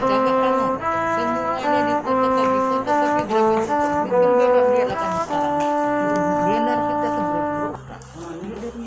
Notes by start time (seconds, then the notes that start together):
0.00 C4
0.80 E4
1.62 D4
2.05 C4
2.85 D4
3.28 A3
3.67 D4
4.09 B3
4.92 E4
5.28 D4